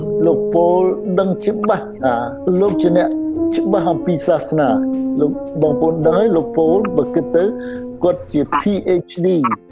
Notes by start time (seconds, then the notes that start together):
0.00 G#3
1.99 C#4
2.67 D#4
3.36 E4
3.98 C#4
4.65 C4
5.32 C#4
5.66 B3
6.01 A#3
6.64 B3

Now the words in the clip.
លោកពូលដឹងច្បាស់ថាលោកជាអ្នកច្បាស់អំពីសាសនាលោកបងប្អូនដឹងហើយលោកពូលបើគិតទៅ គាត់ជា PhD